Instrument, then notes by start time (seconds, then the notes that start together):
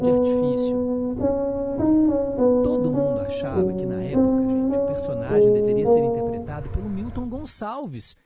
tuba
0.00 B3
1.20 C#4
1.78 D#4
2.08 C#4
2.38 B3
2.93 C#4
3.54 F#3
4.13 C4
4.69 C#4
5.29 G#3
5.84 A#3